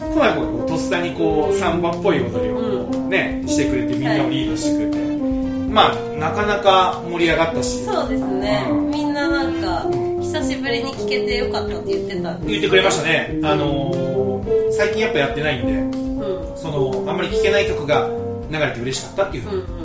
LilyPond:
\new Staff \with { instrumentName = "tuba" } { \time 4/4 \tempo 4 = 104 dis'4 c'4 gis8 g8 f4 | b4 c'4 d'4 dis'4 | d'4 c'4 ais2~ | ais4 b4 c'4 d'4 |
e'4 f'4 c'8 ais8 gis4~ | gis8 g8 f8 dis8 ais4 dis4 | f8 g8 a4 ais4 c'4 | cis'4 g4 a4 ais4 | }